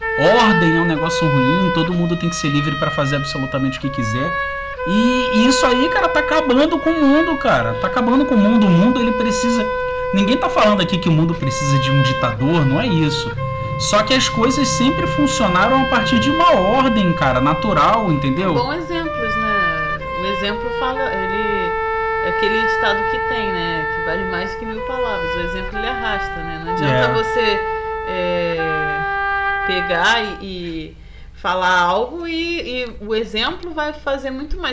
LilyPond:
\new Staff \with { instrumentName = "oboe" } { \time 4/4 \tempo 4 = 63 a'4 b'4 dis''2 | cis''4 b'2 cis''4 | b'1 | c''4 b'8 ais'8 c''2~ |
c''1 | d''4 c''8 ais'8 a'2~ | a'2 b'4 g'4 | a'2 g'2 | }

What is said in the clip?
ordem é um negócio ruim, todo mundo tem que ser livre para fazer absolutamente o que quiser. E, e, isso aí, cara, tá acabando com o mundo, cara. Tá acabando com o mundo. O mundo ele precisa. Ninguém tá falando aqui que o mundo precisa de um ditador, não é isso. Só que as coisas sempre funcionaram a partir de uma ordem, cara, natural, entendeu? Bom exemplos, né? O exemplo fala, ele é aquele ditado que tem, né? Que vale mais do que mil palavras. O exemplo ele arrasta, né? Não adianta yeah. É. você é, pegar e, e, falar algo e, e, o exemplo vai fazer muito mais.